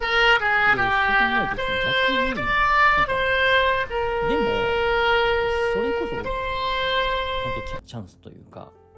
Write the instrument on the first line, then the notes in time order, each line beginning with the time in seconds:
oboe
0.00 A#4
0.39 G#4
0.77 G4
1.57 C5
2.36 D5
3.07 C5
3.90 A#4
6.24 C5